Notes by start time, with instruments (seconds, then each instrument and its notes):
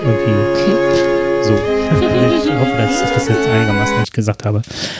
0.00 cello C#3, viola F4, violin G#4 C#5
1.63 cello G#3, viola C4, violin D#5
2.43 viola C#4, cello C#4, violin F5
2.85 cello B3
3.25 cello A3, violin A4 F#5
3.68 cello G#3, violin B4